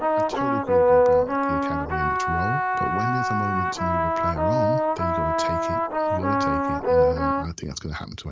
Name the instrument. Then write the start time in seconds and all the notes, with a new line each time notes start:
trombone
0.00 D#4
0.35 C#4
0.66 B3
1.27 C#4
1.90 F#4
3.76 E4
4.36 D#4
4.97 E4
5.90 D#4
6.21 C#4
6.84 B3
7.16 C#4